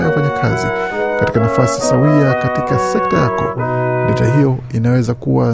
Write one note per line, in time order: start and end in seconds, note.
0.00 0.45 A#3
0.00 0.47 F#4
0.00 0.47 C#5
0.00 1.32 F#5
0.47 0.91 F#3
0.47 0.90 E4
0.47 0.92 A#4
0.90 1.35 G#3
0.90 1.34 D#4
0.90 1.35 B4
1.33 1.80 A#3
1.33 1.79 C#4
1.33 2.23 C#5
1.33 1.77 E5
1.80 2.68 B3
1.80 2.01 D#4
1.80 2.67 D#5
2.01 2.23 E4
2.27 3.12 F#4
2.27 3.13 B4
2.67 3.55 F#3
2.67 3.56 C#5
3.12 3.56 E4
3.12 3.56 A#4
3.55 4.43 B2
3.55 4.47 D#4
3.55 4.44 F#4
3.55 4.46 B4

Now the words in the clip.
ya wafanyakazi katika nafasi sawia katika sekta yako. Data hiyo inaweza kuwa